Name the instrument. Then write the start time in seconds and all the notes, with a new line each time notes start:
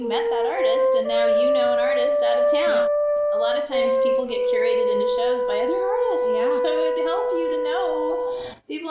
horn
0.00 A#4
0.54 C5
1.04 D5
3.71 C5
4.28 B4